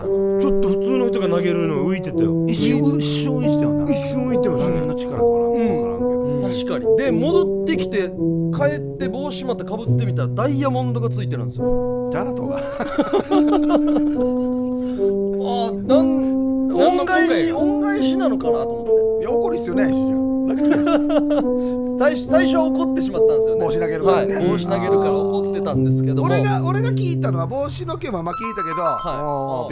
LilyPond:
\new Staff \with { instrumentName = "tuba" } { \time 4/4 \tempo 4 = 70 g2 fis8 e8 d4 | d'8 cis'8 b4 ais4 b4 | a16 e16 g8 fis8 e8 cis8 fis4 b,8~ | b,4. b4 cis'4 d'8~ |
d'8 b4 g4 c'4 f'8 | e'8 d'8 c'8 ais8 a8 ais8 c'4 | d'4 b4 c'4 a4 | g8 f8 g4 c2 | }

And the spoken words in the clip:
言ってたな。ちょっと普通の人が投げるの浮いてたよ一瞬一瞬浮いてたよな。一瞬浮いてましたね。何の力かわうん。からんけど、うん。確かに。で戻ってきて帰って帽子またかぶってみたらダイヤモンドがついてるんですよ。チャナトが。ああなん恩返し恩返しなのかなと思って。いや怒る必要ないしじゃあラッキー最最初は怒ってしまったんですよね。帽子投げるからね。はい、帽子投げるからうん。怒ってたんですけども。俺が俺が聞いたのは帽子の件はまあ聞いたけど、はい。